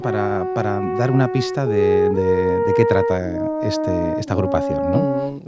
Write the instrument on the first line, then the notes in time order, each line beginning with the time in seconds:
horn
0.00 F#4
1.63 G#4
2.13 A#4
3.21 D#4
4.25 C#4